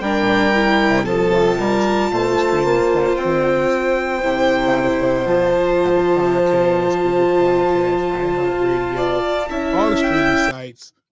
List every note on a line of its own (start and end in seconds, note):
0.00 1.05 G3
0.00 0.54 D4
0.00 1.05 A#4
0.00 1.05 G5
0.54 1.05 E4
1.05 1.57 F3
1.05 4.21 F4
1.05 1.58 A4
1.05 3.15 A5
1.58 2.11 G3
1.58 2.11 A#4
2.12 2.63 A3
2.12 8.96 C5
2.63 3.16 A#3
3.16 4.22 C4
3.16 5.27 G5
4.22 5.25 C3
4.22 5.25 E4
5.25 8.41 F3
5.25 9.46 F4
5.25 10.00 A5
8.43 9.48 F4
8.96 9.48 D5
9.49 10.51 C#4
9.49 10.51 E4
9.49 10.51 E5
10.02 10.51 G5